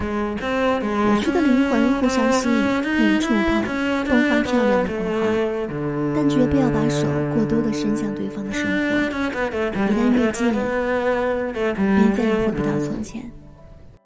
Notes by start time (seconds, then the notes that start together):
0.00 G#3
0.41 C4
0.81 G#3
1.24 C#4
2.04 C4
2.43 C#4
2.83 D#4
3.22 E4
3.65 C#4
4.05 D4
4.44 B3
4.87 A3
5.68 D3
8.51 D4
9.11 C#4
9.33 B3
9.51 A3
9.75 G3
9.91 G#3
10.17 A3
10.34 A#3
10.53 B3
11.54 A3
11.77 G3
12.17 A3
12.53 D3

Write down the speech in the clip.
有趣的灵魂互相吸引，可以触碰。迸发漂亮的火花，但绝不要把手过多的伸向对方的生活。一旦越界，便再也回不到从前。